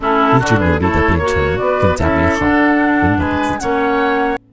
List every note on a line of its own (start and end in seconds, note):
0.00 0.40 A3
0.00 0.41 C#4
0.00 0.39 E4
0.00 0.58 A4
0.39 0.80 D3
0.39 0.79 D4
0.39 0.59 F#4
0.58 0.80 G#4
0.58 0.78 B4
0.79 1.18 A3
0.79 1.19 E4
0.79 1.18 A4
0.79 1.57 C#5
1.18 1.58 A#3
1.18 1.98 F#4
1.18 1.58 C#5
1.57 1.99 B3
1.57 1.97 D5
1.63 1.98 B4
1.98 2.38 C#4
1.98 2.38 E4
1.98 3.18 A4
1.98 2.38 E5
2.38 3.18 D4
2.38 3.59 D4
2.38 3.20 F#5
3.18 3.59 G#3
3.18 3.58 B4
3.18 3.58 G#5
3.58 4.37 A#3
3.58 4.37 C#4
3.58 4.37 C#5
3.58 4.37 F#5